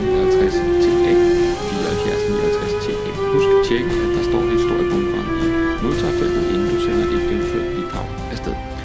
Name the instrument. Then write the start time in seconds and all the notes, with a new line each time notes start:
viola
0.00 F#4
0.50 F4
1.55 G#4
3.15 G4
3.67 F4
5.26 E4
5.81 F4